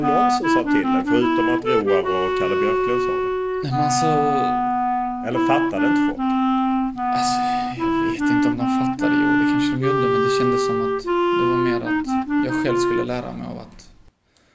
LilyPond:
\new Staff \with { instrumentName = "clarinet" } { \time 4/4 \tempo 4 = 147 b4 e'8 d'8 c'8 d'8 e'4 | a'8 g'8 fis'2.~ | fis'4 b2.~ | b4 e'4 d'4 c'4~ |
c'4 b2 e'4 | d'4 c'4 d'2 | g'2. f'4~ | f'4 dis'8 c'8 d'8 dis'8 f'4 | }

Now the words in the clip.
någon som sa till dig? Förutom att Roar och Kalle Björklund sa det? Nej men alltså... Eller fattade inte folk? Alltså, jag vet inte om de fattade. Jo, det kanske de gjorde. Men det kändes som att det var mer att jag själv skulle lära mig av att